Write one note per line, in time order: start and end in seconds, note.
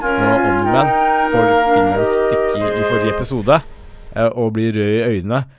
0.00 0.64 C#4
0.00 0.65 F4
0.00 0.33 A#4
0.00 0.64 G#5
0.35 0.82 F4
0.64 1.28 D#4
0.64 2.59 A#4
0.64 1.28 G5
0.82 1.62 D#4
1.30 1.93 A#3
1.30 1.96 F5
1.63 1.95 D4
1.93 2.57 D#3
1.93 2.58 G4
1.93 3.25 D#5
2.58 3.24 G#3
2.58 3.23 G#4
2.58 3.24 C5